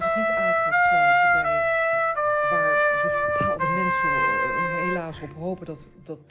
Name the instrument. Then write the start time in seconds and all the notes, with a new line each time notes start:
trumpet
0.00 E5
0.71 F5
1.44 E5
2.15 D5
3.59 C5